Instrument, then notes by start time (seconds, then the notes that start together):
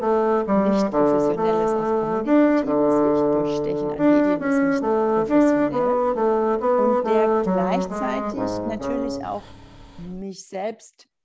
bassoon
0.00 A3
0.46 G3
0.91 D3
1.36 A3
2.25 D4
2.65 D3
3.97 D4
4.39 C#4
4.81 A3
5.28 D4
5.71 B3
6.15 A3
6.60 B3
7.03 A3
7.45 F#3
7.89 G#3
8.35 G#2
8.78 C#3